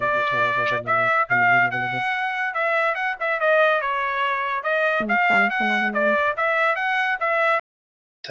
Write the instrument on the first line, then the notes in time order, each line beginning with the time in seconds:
trumpet
0.00 D5
0.86 E5
1.29 F5
1.71 F#5
2.54 E5
2.94 F#5
3.20 E5
3.40 D#5
3.81 C#5
4.63 D#5
5.08 F5
5.50 F#5
5.93 D5
6.36 E5
6.75 F#5
7.20 E5